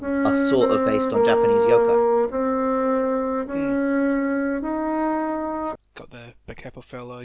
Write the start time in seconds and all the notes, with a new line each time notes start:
0.00 C#4
0.59 C4
1.12 A#3
2.30 C4
3.46 C#4
4.62 D#4